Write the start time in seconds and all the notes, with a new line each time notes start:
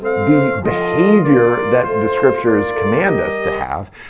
0.00 A3 C4 C5 F5
0.62 F3 F4 A4 D#5
1.21 A#3 A#4 D5
1.84 A3 C5
2.43 A#3 A#4 D5
2.73 A3
3.04 G3 G4 D#5